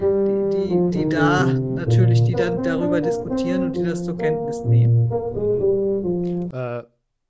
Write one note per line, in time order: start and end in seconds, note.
0.00 0.69 G3
0.69 0.92 F3
0.95 1.15 D#3
1.15 1.37 D3
1.37 1.83 C3
1.86 2.33 A#2
2.33 2.56 A#3
2.56 2.79 C4
2.80 3.02 D4
3.02 3.25 A#3
3.29 3.74 C4
3.74 4.18 F3
4.18 4.64 A#3
4.64 5.10 A#2
5.10 5.33 A#3
5.35 5.58 G#3
5.59 6.03 G3
6.03 6.49 F3